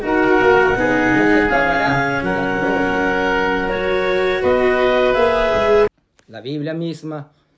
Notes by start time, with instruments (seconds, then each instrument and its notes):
0.00 tuba D#4, cello F#4, oboe A#4, clarinet F#5
0.41 tuba A#3
0.76 tuba B3, cello D#4, oboe G#4
1.13 tuba G#3
1.49 tuba C#4, cello C#4, clarinet F5
1.86 tuba C#3
2.22 tuba F#3, oboe A#4, clarinet F#5
3.68 cello F#4, clarinet C#5
4.41 tuba B3, oboe B4, clarinet D#5
5.13 tuba A#3, cello G#4, clarinet E5
5.54 tuba G#3